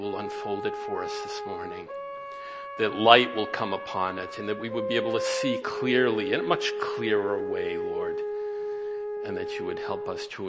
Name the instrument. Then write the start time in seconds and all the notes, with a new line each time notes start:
horn
0.01 G#4
1.87 C#5
4.69 C5
5.62 G#4